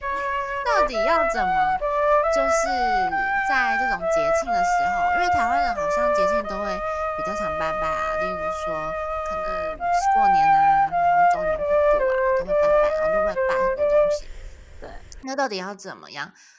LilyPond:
\new Staff \with { instrumentName = "flute" } { \time 4/4 \tempo 4 = 135 cis''4. d''8 e''4 fis''4 | d''4 e''4 fis''4 g''4~ | g''4 e''4 f''2~ | f''4 d''4. dis''4.~ |
dis''1~ | dis''2 f''8 g''4.~ | g''8 f''4 dis''8 d''4 c''4 | d''4 dis''4 c''4 d''4 | }